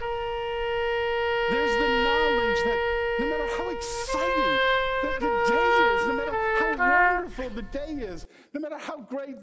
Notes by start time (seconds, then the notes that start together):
0.00 A#4
4.07 C5
5.21 A#4
6.31 A4
6.78 F4